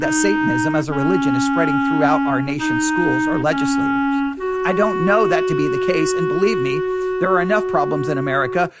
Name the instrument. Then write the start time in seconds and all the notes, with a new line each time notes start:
clarinet
0.00 D#4
0.89 C#4
2.57 D#4
3.48 C#4
4.36 F#4